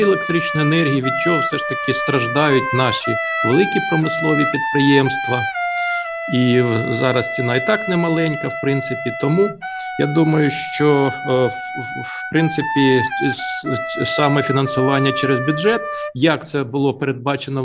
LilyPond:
\new Staff \with { instrumentName = "trumpet" } { \time 4/4 \tempo 4 = 119 d''2 e''4 d''4~ | d''4 c''4 e''4 g''4 | e''4 a''4 g''4 f''4 | e''1~ |
e''2. fis''4~ | fis''1~ | fis''8 g''8 a''4 g''8 fis''8 e''4~ | e''4 d''2. | }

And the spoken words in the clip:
електричної енергії, від чого все ж таки страждають наші великі промислові підприємства. І зараз ціна і так немаленька, в принципі. Тому я думаю, що в принципі саме фінансування через бюджет, як це було передбачено